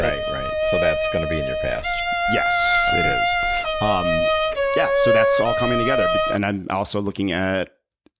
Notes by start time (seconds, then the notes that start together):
0.01 D#5
1.82 F5
3.64 D#5
4.55 C#5
5.45 D#5